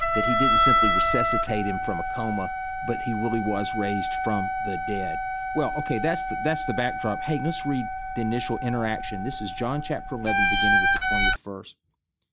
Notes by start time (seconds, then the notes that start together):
0.00 E5
1.46 F#5
10.26 G5
11.01 F#5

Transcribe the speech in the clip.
that he didn't simply resuscitate him from a coma, but he really was raised from the dead. Well, okay, that's the, that's the backdrop. Hey, let's read the initial interaction. This is John chapter 11, beginning with the 20th verse.